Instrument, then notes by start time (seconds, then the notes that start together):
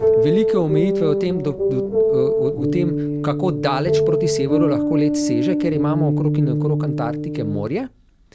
tuba
0.00 A3
0.67 G3
1.27 F#3
1.58 G3
1.91 A3
2.57 D3
3.85 A3
4.48 D4
5.73 D3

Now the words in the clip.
velike omejitve v tem, do, do, v tem, kako daleč proti severu lahko let seže, ker imamo okrog in okrog Antarktike morje.